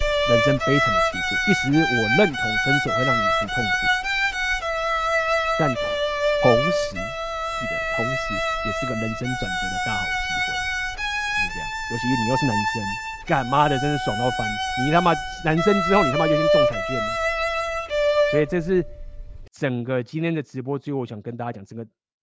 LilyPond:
\new Staff \with { instrumentName = "violin" } { \time 4/4 \tempo 4 = 104 d''4 e''4 fis''4 g''4 | fis''4 e''4 fis''4 g''8 fis''8 | e''2 d''2 | e''1 |
fis''2. gis''4 | a''2. fis''4~ | fis''2. e''4 | d''4 e''2 d''4 | }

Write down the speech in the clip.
人生悲惨的结果，意思是我认同分手会让你很痛苦，但同时记得，同时也是个人生转折的大好机会，就是这样。尤其你又是男生，干妈的真是爽到翻！你他妈男生之后，你他妈就先中彩券了。所以这是整个今天的直播，最后我想跟大家讲，整个